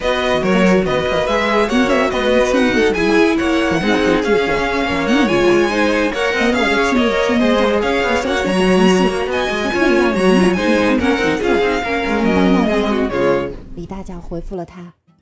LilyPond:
<<
  \new Staff \with { instrumentName = "violin" } { \time 4/4 \tempo 4 = 142 dis''4 cis''4 dis''4 e''4 | fis''8 e''8 dis''4 fis''4 gis''4 | fis''2 f''2 | fis''8 gis''2 fis''4 f''8~ |
f''8 dis''2 f''4 fis''8 | ais''2 gis''2 | ais''4 gis''4 fis''4 f''4~ | f''4 dis''2 cis''4 | }
  \new Staff \with { instrumentName = "violin" } { \time 4/4 b'4 ais'4 b'2 | cis''4 b'4. a'8 gis'4 | cis''4 gis'2~ gis'8 cis''8~ | cis''4. c''4 cis''8 dis''8 f''8 |
cis''4. c''4 cis''4.~ | cis''2 dis''4 cis''4~ | cis''4 c''4 ais'4 gis'4 | ais'2 gis'8 fis'8 f'4 | }
  \new Staff \with { instrumentName = "viola" } { \time 4/4 fis'2. gis'4 | fis'2. e'4~ | e'4 dis'4 cis'2 | dis'8 f'4 dis'4 ais'4 gis'8~ |
gis'8 ais'4 gis'2 fis'8~ | fis'2. f'4 | fis'8 f'8 dis'4 cis'8 dis'8 f'8 dis'8 | cis'2 c'4 gis4 | }
  \new Staff \with { instrumentName = "cello" } { \time 4/4 b4 fis4 b8 ais8 gis4 | ais4 b4 dis'4 e'4 | ais4 c'4 cis'4. ais8~ | ais8 gis2 ais8 c'8 cis'8~ |
cis'8 ais4 gis4 cis'8 b8 ais8 | fis4. ais8 b8 gis8 cis'4 | fis4 gis4 ais8 c'8 cis'8 c'8 | ais8 gis8 fis4 gis4 cis4 | }
>>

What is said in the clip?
实在是缘分，能给我打一千块钱吗？等我回剧组。还你一万，还有我的亲笔签名照和手写感谢信，还可以让领导给你安排角色，你能帮帮我吗？李大脚回复了他，